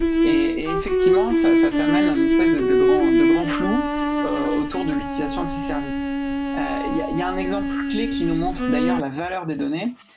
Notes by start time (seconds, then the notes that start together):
0.00 E4
0.65 G4
0.86 F#4
1.30 E4
1.71 D4
2.15 E4
2.58 F#4
2.99 E4
3.42 D4
4.73 C#4
8.58 B3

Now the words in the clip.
Et, effectivement, ça, ça, ça, amène un espèce de, grand, flou euh, autour de l'utilisation de ces services. Euh, il y, a un exemple clé qui nous montre d'ailleurs la valeur des données.